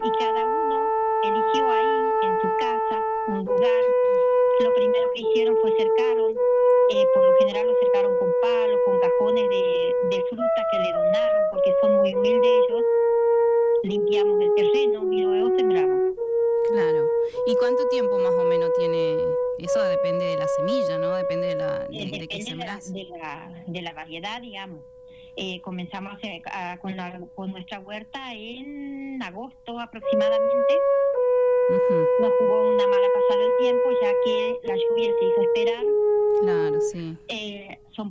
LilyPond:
\new Staff \with { instrumentName = "horn" } { \time 4/4 \tempo 4 = 52 a'2. b'4~ | b'8 a'4 b'8 c''8 b'4.~ | b'4 e''8 dis''8 cis''8 b'8 ais'4 | gis'4 fis'4 ais'4 b'4~ |
b'4 cis''2 b'4~ | b'1~ | b'2 cis''4 b'4~ | b'2 ais'4 gis'4 | }